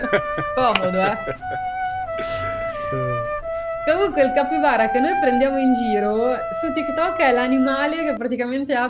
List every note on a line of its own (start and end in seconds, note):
0.02 0.70 D5
0.70 1.38 E5
1.39 2.05 F#5
2.05 2.72 E5
2.72 3.40 D5
3.41 4.09 E5
4.09 4.75 F#5
4.75 5.43 G5
5.46 6.13 F#5
6.13 8.17 E5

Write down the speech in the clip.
scomodo, eh. Comunque il capibara che noi prendiamo in giro su TikTok è l'animale che praticamente ha